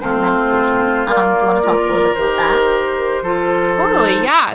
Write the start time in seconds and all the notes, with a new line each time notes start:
0.00 A3 C4 F4 C5
1.07 A#3 D5
1.62 F4 A#4
2.14 D#3 G4 C5
3.22 F3 F4 A4
3.79 D#4